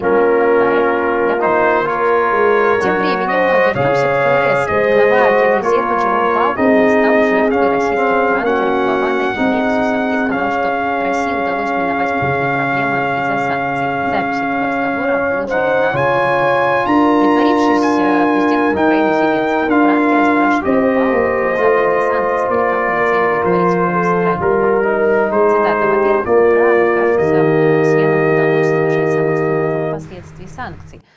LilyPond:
<<
  \new Staff \with { instrumentName = "trumpet" } { \time 4/4 \tempo 4 = 64 ais'4. c''8 cis''4. dis''8 | f''4 dis''4 cis''4 dis''4 | f''4 fis''2 f''4~ | f''1~ |
f''8 fis''8 gis''4 ais''4 gis''4 | g''4 f''4 dis''2 | d''4 c''4 ais'4 c''4 | d''4 dis''2. | }
  \new Staff \with { instrumentName = "horn" } { \time 4/4 f'2 ais'4. c''8 | cis''4 c''4 ais'4 gis'4~ | gis'4 fis'4 gis'2~ | gis'1 |
cis''8 c''8 cis''4 ais'2~ | ais'2 c''2~ | c''8 ais'4 a'8 ais'4 gis'8 g'8 | f'4 g'2. | }
  \new Staff \with { instrumentName = "trombone" } { \time 4/4 cis'4. dis'8 f'4 fis'4 | gis'4. fis'8 f'4 dis'4 | cis'8 c'8 cis'4 dis'4 cis'4~ | cis'1~ |
cis'8 dis'8 f'2. | dis'4 f'4 g'4 f'4~ | f'2~ f'8 dis'4. | ais1 | }
  \new Staff \with { instrumentName = "tuba" } { \time 4/4 ais2~ ais8 gis8 fis4 | cis4 gis4 ais4 c'4 | cis'4 ais4 c'4 cis'4~ | cis'4 cis2 cis'4~ |
cis'4 cis4 d'2 | dis'4 d'4 c'8 ais8 a4 | ais4 f4 g4 gis4 | ais4 dis2. | }
>>